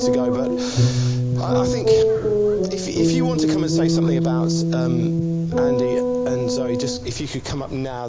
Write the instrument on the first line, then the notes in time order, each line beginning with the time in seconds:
tuba
0.00 B3
0.76 B2
1.48 B3
1.83 A3
2.22 G#3
2.56 F#3
2.95 E3
3.32 D#3
3.68 E3
5.52 B3